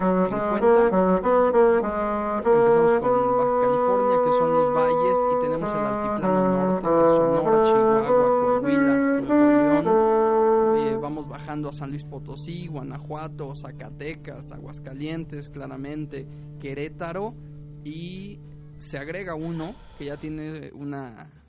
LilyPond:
\new Staff \with { instrumentName = "bassoon" } { \time 4/4 \tempo 4 = 99 fis8 gis8 ais8 fis8 b8 ais8 gis4 | ais4 b2.~ | b4~ b16 gis4 fis4 e8.~ | e16 a4 b4 cis'4 d'8.~ |
d'16 a2 d4.~ d16~ | d1~ | d1~ | d1 | }